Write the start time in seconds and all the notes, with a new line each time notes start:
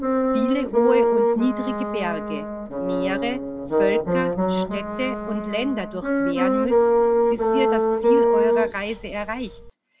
0.00 C4
0.72 A#3
1.37 G#3
2.68 C#3
3.68 D#3
4.05 F3
4.35 F#3
4.68 G#3
6.01 C#4
6.34 C4
6.68 A#3
7.37 A3
8.01 A#3